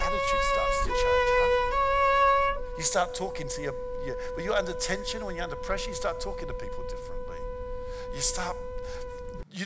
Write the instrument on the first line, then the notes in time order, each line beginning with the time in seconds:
viola
0.00 C#5
0.88 B4
1.71 C#5
2.56 B4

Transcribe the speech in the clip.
attitude starts to change, huh? You start talking to your, your, when you're under tension, when you're under pressure, you start talking to people differently. You start, you